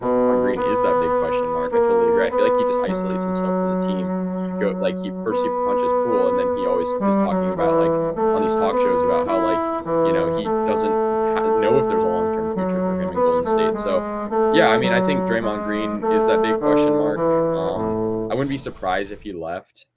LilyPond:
\new Staff \with { instrumentName = "bassoon" } { \time 4/4 \tempo 4 = 105 b,4 b2 ais4 | b4 fis2.~ | fis4~ fis16 b2~ b8.~ | b16 g8 fis8 e4 a4 b8.~ |
b16 e'4 e4 a4.~ a16~ | a2 fis4 b8 a8 | gis4 a4 fis4 gis4 | a4 d4 e4 a,4 | }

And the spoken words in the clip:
on Green is that big question mark. I totally agree. I feel like he just isolates himself from the team. Go like he first he punches Poole and then he always is talking about like on these talk shows about how like you know he doesn't ha- know if there's a long term future for him in Golden State. So yeah, I mean, I think Draymond Green is that big question mark. Um, I wouldn't be surprised if he left.